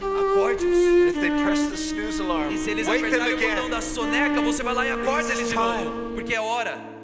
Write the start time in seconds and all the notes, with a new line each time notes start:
0.01 G4
0.59 F4
1.14 D4
1.71 D#4
4.00 D4
4.61 A#3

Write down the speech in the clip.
Acorde-os. And if they press the snooze alarm, E se eles wake them apertarem o botão da soneca, você vai lá e acorda eles it's de time. novo. Porque é hora.